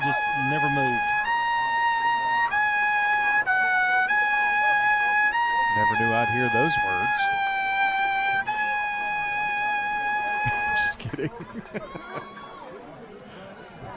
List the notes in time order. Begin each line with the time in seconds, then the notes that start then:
0.00 G#5
1.24 A#5
2.50 G#5
3.45 F#5
4.07 G#5
5.32 A#5
5.93 G#5
7.18 G5
8.45 G#5